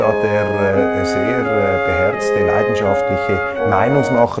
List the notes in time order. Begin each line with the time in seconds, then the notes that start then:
0.00 G#3 D#4 C5 G#5
0.55 D5
0.71 C4 G#4 D#5 F#5
1.42 C#4 C#5 F5
2.12 G#3 C5 D#5
2.84 C#4 C#5 F5
3.54 A#3 C#4 F#5
3.88 D#4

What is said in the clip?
da der äh, sehr äh, beherzte, leidenschaftliche Meinungsmacher,